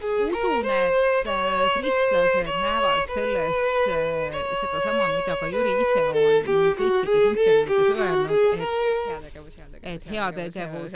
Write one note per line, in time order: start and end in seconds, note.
0.00 0.31 G#4
0.33 0.63 A#4
0.63 1.24 C5
1.25 1.83 C#5
1.83 2.44 C5
2.45 3.07 C#5
3.08 4.30 B4
4.32 5.52 C#5
5.52 6.13 B4
6.13 6.43 A4
6.46 6.77 G4
6.77 7.05 F#4
7.05 7.36 G#4
7.36 7.66 A4
7.68 7.97 G4
7.97 8.28 F#4
8.28 8.59 G#4
8.59 9.20 A#4